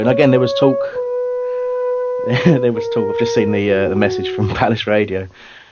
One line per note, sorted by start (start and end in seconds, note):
0.00 0.91 C#5
0.93 2.73 B4
2.73 3.64 A#4
3.65 4.56 F#4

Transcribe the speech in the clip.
And again, there was talk. there was talk. I've just seen the uh, the message from Palace Radio.